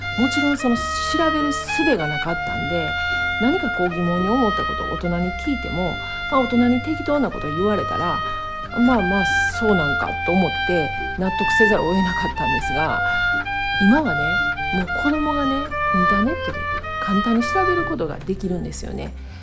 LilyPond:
\new Staff \with { instrumentName = "oboe" } { \time 4/4 \tempo 4 = 107 f''4 dis''2 gis''8 fis''8 | f''2. dis''4~ | dis''4 f''2.~ | f''4 dis''2~ dis''8 f''8 |
g''4 f''4 g''2 | a''4 ais''4 a''8 g''8 f''4 | g''4 f''4 g''8 f''8 dis''4 | d''4 c''8 d''8 dis''4 d''4 | }